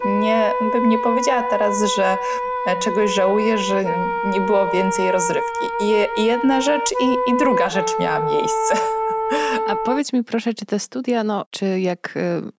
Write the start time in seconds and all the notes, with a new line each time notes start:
0.00 B4
3.83 A#4
6.92 B4
7.71 A4